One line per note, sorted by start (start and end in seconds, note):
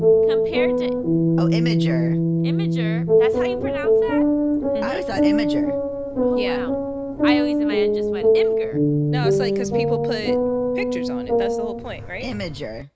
0.00 0.51 A3
0.53 1.03 B3
1.03 3.07 E3
3.07 3.33 A3
3.33 3.59 B3
3.61 3.83 C#4
3.83 4.08 A3
4.08 4.59 D4
4.62 5.13 C#4
5.16 5.64 D4
5.64 6.15 C#4
6.16 6.67 B3
6.67 7.18 C#4
7.19 7.70 D4
7.70 8.21 G#3
8.21 8.72 A3
8.72 9.23 D3
9.23 9.71 G3
9.71 10.22 A#3
10.24 11.27 B3
11.28 11.79 A#3